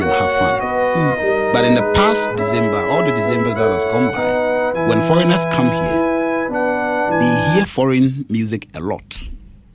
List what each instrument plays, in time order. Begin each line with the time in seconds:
0.00 tuba A#3, trombone F#4, horn C#5, trumpet F#5
0.59 tuba B3, horn B4, trumpet D#5
1.17 tuba G3, trombone D#4, horn A#4
1.77 tuba G#3, horn G#4, trumpet B4
2.36 tuba C#4, trombone E4, trumpet E5
3.25 tuba B3
3.53 tuba A3, horn C#5, trumpet F#5
4.13 tuba B3, trombone D#4, horn B4
4.73 tuba E3, trombone E4, trumpet G#5
5.89 tuba E4
6.48 tuba B3, trombone D4, trumpet F#5
7.08 tuba E3, trumpet G#5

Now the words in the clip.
and have fun. But in the past December, all the Decembers that has gone by, when foreigners come here, they hear foreign music a lot.